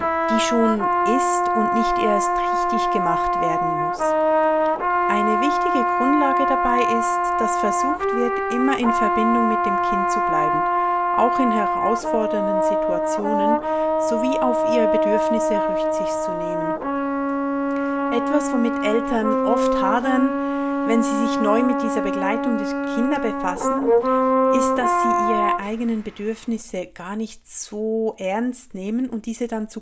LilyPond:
\new Staff \with { instrumentName = "trombone" } { \time 4/4 \tempo 4 = 75 e'4 f'2.~ | f'4 dis'4 f'2~ | f'2 g'4 f'4~ | f'2. dis'4~ |
dis'8 d'8 dis'2.~ | dis'4 cis'2. | c'4 cis'2.~ | cis'4. c'16 ais16 c'4 f'4 | }